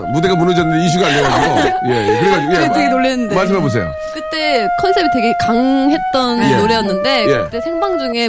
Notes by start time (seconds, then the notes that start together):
0.00 F5
1.27 F#5
1.87 G#5
2.47 F5
3.14 D#5
4.39 F5
5.61 F#5
6.27 A5
6.85 D5
7.51 E5